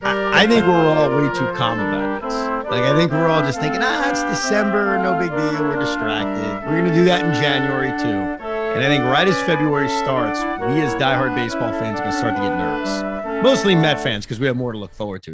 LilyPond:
<<
  \new Staff \with { instrumentName = "flute" } { \time 4/4 \tempo 4 = 136 d''4 f''4 d''4 c''4 | ais'4 c''4 d''4 e''4 | f''2 e''4 f''4 | d''8 cis''8 d''8 e''2~ e''8 |
fis''2. e''4 | fis''4 gis''4 a''4 fis''4~ | fis''4 g''8 fis''8 e''4 fis''4~ | fis''4 e''2 fis''4 | }
  \new Staff \with { instrumentName = "oboe" } { \time 4/4 ais'4 c''4. ais'4 a'8~ | a'8 g'8 e'4 d'4 g'4 | a'4 g'2 f'4~ | f'8 e'8 f'4 ais'4 a'4~ |
a'2. cis''4 | d''2 e''4 d''4 | cis''4 b'4. a'4. | b'2 a'2 | }
  \new Staff \with { instrumentName = "clarinet" } { \time 4/4 g'4 f'2~ f'8. dis'16 | d'4 c'4 g'8 f'8 e'8 d'8 | c'4 d'4 c'2 | d'2. cis'4 |
d'2. a'4~ | a'4 b'4 a'4. e'8 | fis'8 e'8 d'4 e'4 d'4~ | d'2 cis'4 a4 | }
  \new Staff \with { instrumentName = "bassoon" } { \time 4/4 g4 a4 ais4 f4 | g4 a4 b4 c'8 b8 | a4 b4 c'4 a4 | ais4. a8 g4 a4 |
d2 d'4 a4 | d'4 cis'8 b8 cis'4 d'4 | ais4 b4 cis'4 d'8 cis'8 | b8 a8 g4 a4 d4 | }
>>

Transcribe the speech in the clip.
I, I think we're all way too calm about this. Like, I think we're all just thinking, ah, it's December, no big deal. We're distracted. We're gonna do that in January too. And I think right as February starts, we as diehard baseball fans are gonna start to get nervous. Mostly Met fans because we have more to look forward to.